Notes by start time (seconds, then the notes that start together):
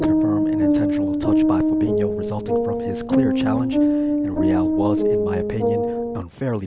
0.00 D#4
0.59 D4
1.23 D#4
1.86 G#3
2.48 A#3
3.09 C4
3.72 D4
4.35 D#4
4.97 G#3
5.60 A#3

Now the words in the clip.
confirm an intentional touch by Fabinho resulting from his clear challenge, and Real was, in my opinion, unfairly